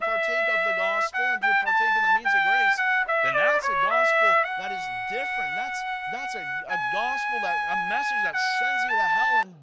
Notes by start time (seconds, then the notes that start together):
0.00 E5
1.12 F#5
1.41 G5
1.65 A5
2.24 G5
2.77 F#5
3.07 E5
3.33 D5
3.62 C#5
3.90 E5
4.44 F#5
6.68 G#5
8.33 F#5
8.88 A5